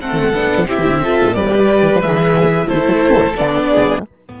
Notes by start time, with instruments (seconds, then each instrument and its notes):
0.00 cello A3, viola C4, violin A4 F#5
0.33 cello B3, viola D4
0.66 cello C4, viola E4, violin G4 E5
1.02 viola F4, violin A4
1.33 cello G3, viola G4, violin B4 D5
2.01 cello E3, viola G#4, violin E5
2.66 cello A3, viola E4, violin A4 C5
3.36 cello B3, viola D4, violin D5
3.69 violin G#4